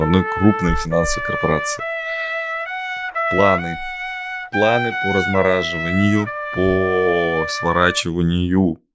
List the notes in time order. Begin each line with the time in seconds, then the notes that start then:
0.00 A4
0.90 D5
1.79 E5
2.66 F#5
3.14 E5
3.58 F#5
4.52 G5
4.91 F#5
5.34 E5
6.25 D5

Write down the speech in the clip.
одной крупной финансовой корпорации. Планы. Планы по размораживанию, по сворачиванию